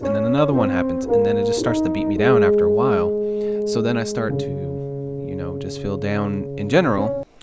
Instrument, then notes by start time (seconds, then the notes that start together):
tuba
0.01 C#4
0.53 C4
1.08 A#3
1.65 D#4
2.16 G#3
4.28 C#3
6.96 C#4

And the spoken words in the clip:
And then another one happens. And then it just starts to beat me down after a while. So then I start to, you know, just feel down in general.